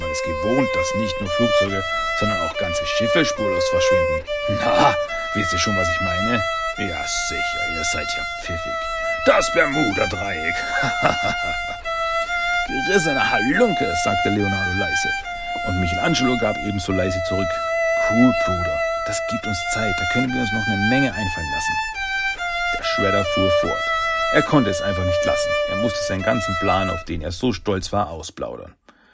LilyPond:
\new Staff \with { instrumentName = "violin" } { \time 4/4 \tempo 4 = 71 c''4. d''8 e''4 d''4 | c''4 d''4 e''2 | f''2 e''4. f''16 g''16 | f''2 e''8 f''8 g''4 |
f''4 g''4 f''2 | e''2. f''4 | g''4 a''4 g''8 f''8 e''8 d''8 | e''4 d''2 e''4 | }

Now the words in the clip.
man es gewohnt, dass nicht nur Flugzeuge, sondern auch ganze Schiffe spurlos verschwinden. Na, wisst ihr schon, was ich meine? Ja, sicher, ihr seid ja pfiffig. Das Bermuda-Dreieck. Gerissener Halunke, sagte Leonardo leise. Und Michelangelo gab ebenso leise zurück. Cool, Bruder. Das gibt uns Zeit, da können wir uns noch eine Menge einfallen lassen. Der Shredder fuhr fort. Er konnte es einfach nicht lassen. Er musste seinen ganzen Plan, auf den er so stolz war, ausplaudern.